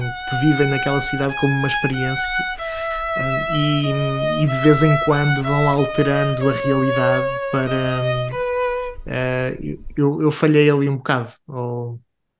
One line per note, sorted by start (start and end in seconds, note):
0.00 1.28 F#5
1.28 1.92 G#5
1.93 2.57 F#5
2.58 3.82 E5
3.82 4.46 D#5
4.47 5.10 E5
5.10 5.42 F#5
5.43 5.75 E5
5.78 6.40 D#5
6.40 7.66 C#5
7.66 8.29 D#5
8.31 8.95 B4